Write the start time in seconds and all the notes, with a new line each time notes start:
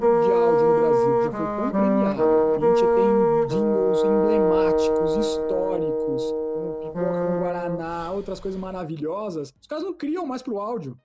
0.00 A#3
1.31 G#3
1.72 G3
2.15 D#3
2.60 A#3
3.49 D#3
6.94 F3